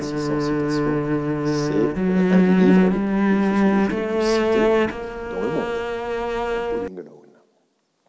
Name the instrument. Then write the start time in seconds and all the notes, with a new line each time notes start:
cello
0.00 D3
1.94 F#3
2.91 G3
3.90 A3
4.90 A#3